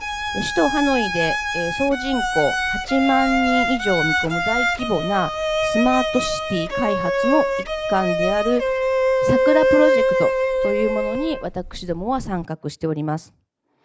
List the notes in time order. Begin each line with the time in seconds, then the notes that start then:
0.00 G#5
1.91 F#5
2.88 F5
3.79 F#5
4.29 F5
4.78 D#5
6.70 C#5
7.65 D#5
8.59 C5